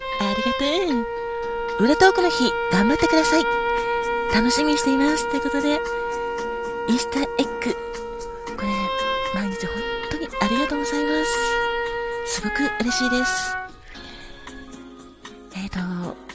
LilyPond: \new Staff \with { instrumentName = "oboe" } { \time 4/4 \tempo 4 = 140 c''2 ais'2~ | ais'1~ | ais'1~ | ais'1~ |
ais'1 | c''2 ais'2 | c''4 ais'2.~ | ais'4 gis'4 fis'2 | }